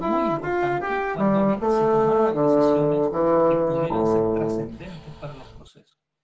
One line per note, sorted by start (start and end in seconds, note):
0.00 0.38 E4
0.42 0.80 F4
0.80 1.17 G4
1.17 1.56 G3
1.60 2.33 A3
2.33 3.10 D3
3.11 3.88 E3
3.90 4.66 A2